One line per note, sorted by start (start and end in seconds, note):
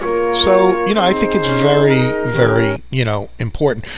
0.00 0.95 A#3
0.00 0.92 F4
0.00 0.93 A#4
0.00 0.93 C#5
0.94 1.41 C4
0.94 2.34 D#4
0.94 2.30 G#4
0.94 1.87 C5
1.41 1.86 C#4
1.86 2.32 D#4
1.86 2.76 A#4
2.30 2.76 D#3
2.30 2.76 C#4
2.30 2.76 G4